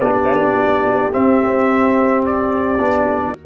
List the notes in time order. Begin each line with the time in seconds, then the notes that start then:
0.00 B3 D4 G4 D5
1.11 C4 E5
2.25 D5
2.79 B3 D4